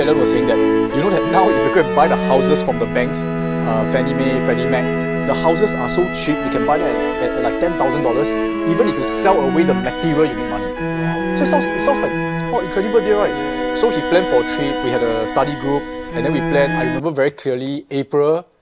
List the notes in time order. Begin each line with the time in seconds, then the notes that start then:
0.00 A2 C#4 E4 A4
0.88 A3 E4 A4 C#5
1.78 F#3 F#4 D#5
2.66 E3 B3 G#4 E5
6.25 A3 C#4 A4
6.71 B3 D4
7.16 C#4 E4
7.62 B3 B4
8.04 A3 C#5
8.52 G#3
8.94 A3 F#5
9.39 F#3
9.83 B3 D#4 B4
10.75 E3 E4 G#5
11.18 F#3
11.65 G#3
12.11 E3
12.52 B3 D#4 F#5
16.10 E3 E4 G#5
16.60 D#4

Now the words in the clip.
Allen was saying that you know that now if you go and buy the houses from the banks, uh, Fannie Mae, Freddie Mac, the houses are so cheap you can buy them at, at, at like ten thousand dollars. Even if you sell away the material, you make money. Wow. So it sounds it sounds like oh incredible deal, right? Yeah, yeah, yeah. So he planned for a trip. We had a study group, and then we planned. I remember very clearly April.